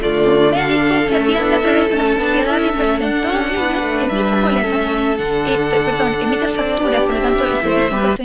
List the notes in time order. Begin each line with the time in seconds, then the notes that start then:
0.00 D3 A3 F4 D5
0.53 D4 A4 F5
1.06 A3 C#4 E5
1.35 B3 D4
1.62 C#4 E4
1.90 A3 C#4 A5
2.17 B3 D4
2.45 C#4 E4 E5
2.73 A3 C#4
2.99 D4 F#5
3.27 C#4
3.55 B3 B4
3.81 A3
4.08 G3 E5
4.61 A3 C#4 A4
5.17 D3 D4 F#5
6.26 D4
6.55 C4 D5
6.81 B3 G4
7.09 C4 E5
7.36 B3
7.62 A3 E4 C5
7.90 G3 G4 B4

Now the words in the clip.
un médico que atiende a través de una sociedad de inversión, todos ellos emiten boletas, eh, perdón, emiten facturas, por lo tanto el Servicio de Impuestos